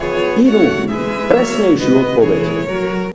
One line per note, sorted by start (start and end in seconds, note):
0.00 0.43 B3
0.00 0.44 F4
0.00 0.43 G#4
0.00 0.43 C#5
0.43 0.87 A3
0.43 0.89 F#4
0.43 0.88 C#5
0.43 0.87 F#5
0.87 1.32 G#3
0.87 1.32 G#4
0.87 1.35 B4
0.87 1.76 E5
1.32 1.76 A#3
1.32 2.21 F#4
1.32 1.77 C#5
1.77 2.22 B3
1.77 2.20 B4
1.77 2.21 D#5
2.20 2.67 E3
2.20 2.67 E4
2.20 2.65 G#4
2.20 3.09 C#5
2.67 3.11 F#3
2.67 3.11 F#4
2.67 3.12 A#4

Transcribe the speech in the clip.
inú, presnejšiu odpoveď.